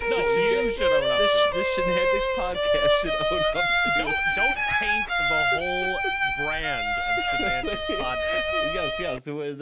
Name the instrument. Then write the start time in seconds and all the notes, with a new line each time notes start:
violin
0.00 A#4
0.78 C5
1.01 D5
1.51 C5
2.54 D5
3.05 D#5
3.54 F5
4.06 G5
4.56 G#5
5.08 F5
5.60 G5
6.62 F5
7.63 D#5